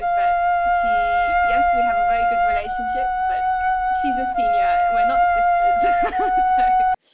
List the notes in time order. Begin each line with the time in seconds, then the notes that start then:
0.00 F5
2.61 F#5
4.34 F5
6.09 F#5